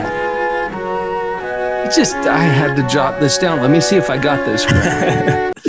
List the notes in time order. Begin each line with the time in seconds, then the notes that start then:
0.00 G#3 F4 B4 G#5
0.70 F#3 F#4 A#4 A#5
1.39 B3 D#5 G#5
2.09 C#4 F4 G#4
2.75 F#3 F#4 C#5 A5
3.14 G#5
3.46 B3 D5
4.14 C#4 F4 C#5
4.50 D4
4.84 F#4 A4 F#5